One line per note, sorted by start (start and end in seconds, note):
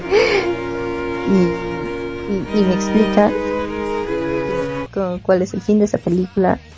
0.00 2.45 A#2
0.00 2.45 C#4
0.00 2.43 F4
0.00 2.44 A#4
2.43 3.23 G3
2.43 4.07 D#4
2.43 3.24 A#4
2.43 3.27 D#5
3.23 4.04 G#3
3.23 4.86 G#4
3.23 3.67 B4
3.68 4.06 A#4
4.06 4.86 C#3
4.06 4.48 E4
4.06 4.86 B4
4.48 4.86 C#4